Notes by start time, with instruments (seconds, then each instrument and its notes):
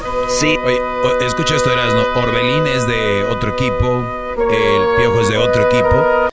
0.00 bassoon B3, clarinet F#4, oboe B4, flute D#5
4.35 bassoon A#3, flute C#5, oboe C#5
5.33 bassoon B3, oboe B4, flute D#5
5.83 oboe A#4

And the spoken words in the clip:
Sí. Oye, escucha esto, Erasno. Orbelín es de otro equipo, el Piojo es de otro equipo,